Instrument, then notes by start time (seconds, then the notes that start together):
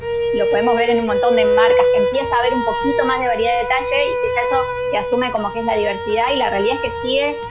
violin
0.00 A#4
1.07 B4
2.14 A#4
3.21 B4
5.36 A#4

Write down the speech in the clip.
Lo, podemos ver en un montón de marcas, que empieza a haber un poquito más de variedad de detalle y que ya eso se asume como que es la diversidad y la realidad es que sigue